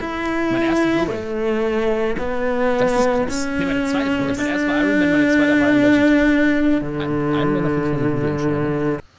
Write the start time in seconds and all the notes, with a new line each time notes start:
0.00 E4
1.07 A3
2.18 B3
3.28 C#4
4.37 D4
6.81 D3